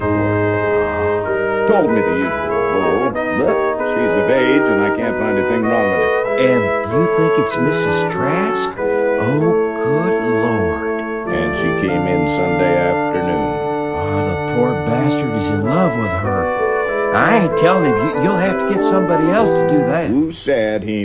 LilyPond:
<<
  \new Staff \with { instrumentName = "trumpet" } { \time 4/4 \tempo 4 = 96 c''2 ais'4 b'4 | cis''4 dis''8 cis''8 b'4 ais'4 | b'4 dis''4 e''4 cis''4 | b'4 a'4 b'4 cis''4~ |
cis''2 d''4 f''4~ | f''4 fis''2.~ | fis''4 e''4 d''2 | c''4 b'4 a'4 g'4 | }
  \new Staff \with { instrumentName = "horn" } { \time 4/4 gis'2 ais'4. gis'8~ | gis'8 g'16 f'16 dis'8 g'8 gis'4 g'4 | fis'4 b'2 a'4 | gis'4 fis'4 e'2~ |
e'2 f'8 g'8 a'4~ | a'1~ | a'2 b'2~ | b'8 a'4 g'4 fis'8 g'4 | }
  \new Staff \with { instrumentName = "trombone" } { \time 4/4 dis'2.~ dis'8 e'8~ | e'8 dis'16 cis'16 dis'2.~ | dis'4 fis'4 e'2~ | e'8 d'8 cis'4 b4 a4~ |
a2. d'4~ | d'1~ | d'4 e'4 fis'4 e'4~ | e'8 fis'16 e'16 d'8 e'8 a8 d'16 c'16 b4 | }
  \new Staff \with { instrumentName = "tuba" } { \time 4/4 gis,4 gis4 g4 gis4 | ais4 b8 ais8 b8 cis'8 dis'4 | b4. a8 gis4 a4 | e4 fis4 gis4 a4~ |
a2 f8 e8 d4~ | d1 | d'4 cis'4 b8 a8 gis8 e8 | a4 b8 c'8 d'4 e4 | }
>>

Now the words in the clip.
forehead. Oh. Told me the usual bull, but she's of age and I can't find a thing wrong with her. And you think it's Mrs. Trask? Oh, good Lord. And she came in Sunday afternoon. Ah, the poor bastard is in love with her. I ain't telling him. You, you'll have to get somebody else to do that. Who said he